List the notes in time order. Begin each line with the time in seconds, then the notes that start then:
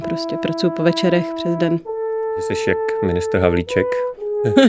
0.00 E4
1.85 A4
3.67 B4
4.17 G#4